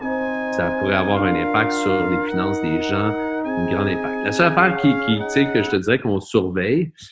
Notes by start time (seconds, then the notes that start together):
0.00 C4 D#4 C5 G#5
1.15 D4 F4 A#4 F5
2.27 D#4 F#5
3.44 C4 G#4 G#5
4.58 C#4 F5
5.17 D#4 F#5